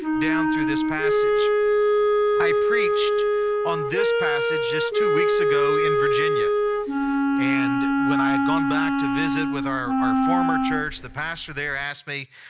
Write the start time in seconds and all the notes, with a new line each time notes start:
0.00 D#4
0.98 G#4
3.93 A#4
4.91 G#4
6.86 C#4
9.85 C4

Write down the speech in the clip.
down through this passage. I preached on this passage just two weeks ago in Virginia. And when I had gone back to visit with our, our former church, the pastor there asked me